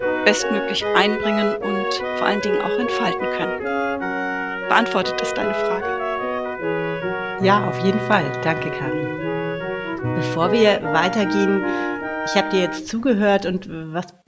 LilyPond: <<
  \new Staff \with { instrumentName = "clarinet" } { \time 4/4 \tempo 4 = 150 b'4 cis''4 dis''4 e''4 | cis''4 dis''4 cis''2 | dis''4 f''4 fis''4. cis''8~ | cis''8 dis''4 e''4 fis''8 e''8 dis''8~ |
dis''8 cis''2 dis''4.~ | dis''2 b'4 cis''4~ | cis''4 b'4 dis''4 f''4 | g''4 gis''4 g''2 | }
  \new Staff \with { instrumentName = "trumpet" } { \time 4/4 fis'2 b'2 | cis''4 b'2 cis''4 | b'8 ais'8 gis'4 ais'2~ | ais'8 b'2 cis''4. |
b'4. ais'4 b'4.~ | b'1 | ais'4 fis'4 b'4 ais'4~ | ais'1 | }
  \new Staff \with { instrumentName = "saxophone" } { \time 4/4 dis'4 cis'4 gis'8 fis'8 gis'4 | fis'2 gis'4 fis'4~ | fis'4 cis'2~ cis'8 fis'8~ | fis'4. gis'4 fis'4.~ |
fis'8 gis'4 fis'2~ fis'8~ | fis'2. gis'4 | fis'8 e'8 dis'4 gis'4 d'4 | dis'4 f'4 dis'2 | }
  \new Staff \with { instrumentName = "tuba" } { \time 4/4 b4 ais4 gis2 | ais4 b4 gis4 ais4 | b4 cis'4 fis2~ | fis8 b8 ais8 gis4 ais4 b8~ |
b8 e4 fis4 b,4.~ | b,4. cis8 dis4 e4 | fis4 b,4 b4 ais4 | dis'4 d'4 dis'2 | }
>>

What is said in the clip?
bestmöglich einbringen und vor allen Dingen auch entfalten können. Beantwortet das deine Frage? Ja, auf jeden Fall. Danke, Karin. Bevor wir weitergehen, ich habe dir jetzt zugehört und was